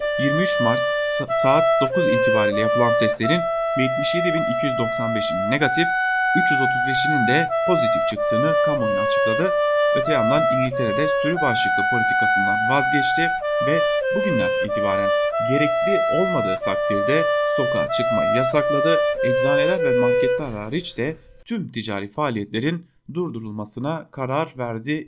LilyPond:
\new Staff \with { instrumentName = "clarinet" } { \time 4/4 \tempo 4 = 94 d''2 e''4 c''4 | d''4 e''2.~ | e''8. fis''2. e''16~ | e''8. d''4 cis''4 d''4 e''16~ |
e''8. cis''4 fis''2~ fis''16~ | fis''4 d''4 c''4 d''4 | e''2 d''2 | e''4 d''4 c''4 b'4 | }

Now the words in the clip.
23 Mart saat 9 itibariyle yapılan testlerin 77.295'inin negatif, 335'inin de pozitif çıktığını kamuoyuna açıkladı. Öte yandan İngiltere'de sürü bağışıklığı politikasından vazgeçti ve bugünden itibaren gerekli olmadığı takdirde sokağa çıkmayı yasakladı. Eczaneler ve marketler hariç de tüm ticari faaliyetlerin durdurulmasına karar verdi.